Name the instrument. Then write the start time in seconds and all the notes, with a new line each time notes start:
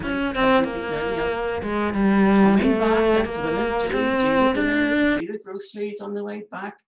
cello
0.02 C#4
0.35 C4
0.64 A#3
1.62 G#3
1.93 G3
2.62 A3
3.24 A#3
3.92 C4
4.55 D4